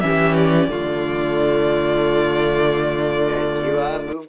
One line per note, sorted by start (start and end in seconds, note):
0.00 0.68 E3
0.00 0.70 C#4
0.00 0.70 G4
0.00 0.34 E5
0.35 4.13 D5
0.68 4.13 D3
0.68 4.13 A3
0.68 4.13 F4